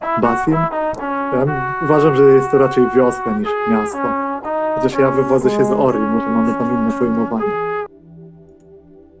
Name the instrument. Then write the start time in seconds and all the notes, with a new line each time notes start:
trombone
0.02 E4
0.23 F#4
0.51 E4
0.71 D#4
0.99 C#4
1.46 F#4
3.44 G#4
3.92 C#4
4.44 D#4
4.91 C#4
5.42 G#3
5.88 C#4
7.39 G#4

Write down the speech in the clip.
Basim. Ja uważam, że jest to raczej wioska niż miasto. Chociaż ja wywodzę się z Ori, może mamy tam inne pojmowanie.